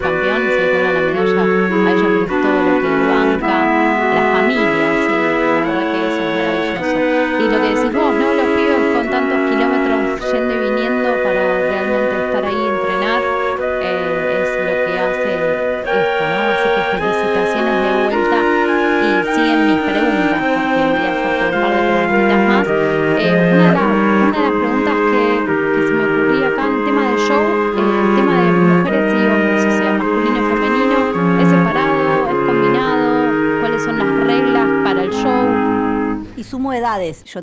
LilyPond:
<<
  \new Staff \with { instrumentName = "trumpet" } { \time 4/4 \tempo 4 = 53 d''4 cis''4 b'4 e''4~ | e''4 fis''2 e''4~ | e''4 dis''2 cis''4 | dis''2 g''4 gis''4 |
ais''8 gis''8 g''2 f''4 | dis''4 cis''8 c''4 ais'4 c''8~ | c''8 cis''4 dis''4 c''4 cis''8~ | cis''8 c''8 ais'2 gis'4 | }
  \new Staff \with { instrumentName = "clarinet" } { \time 4/4 b'4 a'8 gis'8 fis'4 e'8 fis'8 | gis'4 cis''4 b'8 a'8 gis'4 | fis'4 b'2 cis''4 | b'2 cis''4 dis''4 |
ais'2 c''4. ais'8~ | ais'8 c''8 ais'8 gis'4 g'4 gis'8~ | gis'4. ais'4 gis'4. | g'8 gis'4. g'4 dis'4 | }
  \new Staff \with { instrumentName = "clarinet" } { \time 4/4 fis'4. e'8 d'8 cis'8 b4 | e'2 dis'4 e'4 | cis'4 fis'2.~ | fis'2 ais'4 gis'8 fis'8 |
f'4 dis'2 f'4 | g'8 gis'8 dis'2.~ | dis'8 f'4 dis'2 cis'8 | dis'8 f'8 dis'4 cis'4 c'4 | }
  \new Staff \with { instrumentName = "cello" } { \time 4/4 b4 fis4 b8 a8 gis4 | cis'8 b8 a4 b4 cis'4 | ais4 b2 ais4 | b2 ais4 c'4 |
d'4 dis'8 d'8 c'8 ais8 gis8 g8 | dis8 f8 g8 gis4 dis4 gis8~ | gis8 g8 f8 g4 gis8 c'8 f8 | dis8 cis8 dis2 gis,4 | }
>>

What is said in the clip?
campeón, se le coló la medalla a ellos, pero es todo lo que banca la familia, sí, la verdad que eso es maravilloso. Y lo que decís vos, ¿no? Los pibes con tantos kilómetros yendo y viniendo para realmente estar ahí y entrenar, eh, es lo que hace esto, ¿no? Así que felicitaciones de vuelta y siguen mis preguntas porque voy a hacerte un par de preguntitas más. Eh, una, de la- una de las preguntas que, que se me ocurría acá en el tema del show, eh, el tema de mujeres y hombres, o sea, masculino y femenino, ¿es separado, es combinado? ¿Cuáles son las reglas para el show? Y sumo edades, yo